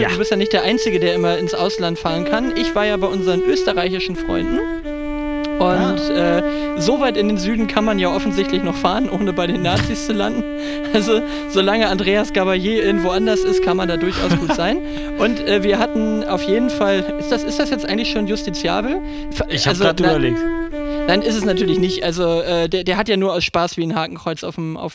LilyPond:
\new Staff \with { instrumentName = "viola" } { \time 4/4 \tempo 4 = 87 a'2. d'8 e'8 | fis'2 e'4 d'4~ | d'2. cis'4~ | cis'4 d'2.~ |
d'2~ d'8 e'8 fis'4 | e'8 cis'8 d'2.~ | d'1~ | d'4 e'4 d'4 fis'4 | }